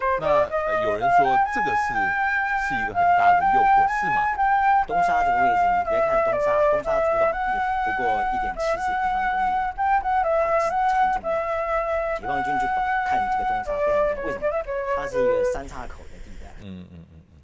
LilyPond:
\new Staff \with { instrumentName = "flute" } { \time 4/4 \tempo 4 = 123 c''8 d''8 dis''4 f''8 g''8 gis''4 | g''2 f''4 g''4 | gis''4 g''4 f''2 | e''4 d''4 e''4 fis''4~ |
fis''4. e''8 fis''2 | g''8 fis''8 e''4 fis''4 e''4~ | e''4 fis''2. | d''4 cis''8 d''16 e''16 cis''4 b'4 | }